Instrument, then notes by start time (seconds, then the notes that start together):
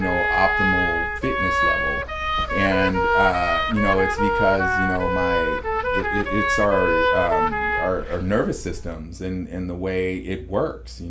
oboe
0.00 G#4
1.21 C#5
2.07 D#5
2.48 C#5
2.70 B4
2.93 A#4
3.33 D#5
3.75 C#5
3.96 G#4
4.16 A#4
4.57 F#4
4.98 B4
5.63 A4
5.83 B4
6.02 G#4
6.25 C#5
6.70 B4
7.30 A4
7.50 G#4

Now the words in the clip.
know, optimal fitness level. And, uh, you know, it's because, you know, my, it, it- it's our, um, our, our nervous systems and, and the way it works, you